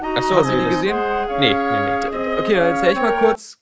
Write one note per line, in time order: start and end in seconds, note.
0.00 0.42 D#4
0.00 0.42 F#4
0.00 0.84 D#5
0.00 0.43 A#5
0.42 0.85 C4
0.42 0.84 D#4
0.42 0.85 G#5
0.84 1.26 G#3
0.84 2.92 G#4
0.84 1.26 C5
0.84 1.27 F#5
1.27 2.11 C#4
1.27 2.12 C#5
1.27 2.10 F5
2.10 2.53 C4
2.10 2.51 D#5
2.10 2.53 D#5
2.52 2.94 C#4
2.52 3.35 C#5
2.52 2.93 F5
2.94 3.05 C4
2.94 3.35 A#4
2.94 3.35 G5
3.05 3.35 A#3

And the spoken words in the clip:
Ach so, hast nee, du die gesehen? Nee, nee, nee. Okay, dann erzähl ich mal kurz.